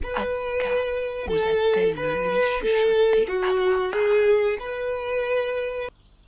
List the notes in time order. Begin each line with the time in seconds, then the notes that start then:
0.02 B4
1.27 A4
1.96 B4
2.61 A4
3.28 F#4
3.92 G#4
4.59 B4